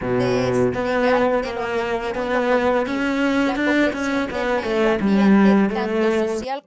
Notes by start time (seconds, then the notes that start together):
0.01 B2
0.74 B3
1.44 A#3
2.15 B3
2.86 C#4
3.55 D4
3.92 C#4
4.30 B3
4.63 A3
5.00 G3
5.69 A3